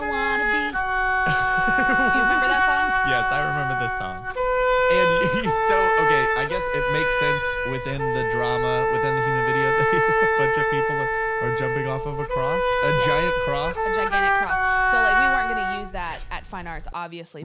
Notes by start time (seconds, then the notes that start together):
0.00 G#4
0.72 F#4
4.35 B4
5.44 A4
6.49 B4
7.98 A4
12.29 B4
13.75 A4
14.10 G4
14.47 F#4